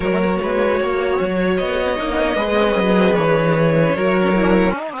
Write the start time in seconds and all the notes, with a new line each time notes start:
0.00 F#3 F#4 A#4 C#5
0.41 G#3 B4
0.79 A#3 C#5
1.20 F#3
1.57 B3 D#5
1.96 A#3 D#4
2.35 G#3 G#4 B4
2.75 F#3
3.14 E3 C#5
3.94 F#3 F#4 A#4
4.35 E4